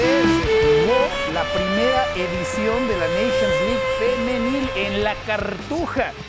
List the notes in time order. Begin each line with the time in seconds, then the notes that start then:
0.01 E4
0.45 A4
0.87 B4
1.10 C#5
1.34 D5
2.16 C5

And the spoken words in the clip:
Se jugó la primera edición de la Nations League femenil en la Cartuja.